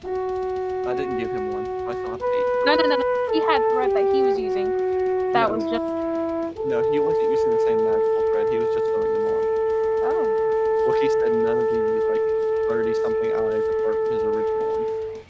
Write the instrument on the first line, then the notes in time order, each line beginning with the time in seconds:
horn
0.03 F#4
2.20 B4
3.27 A4
3.82 G4
4.35 F#4
5.45 E4
6.56 A4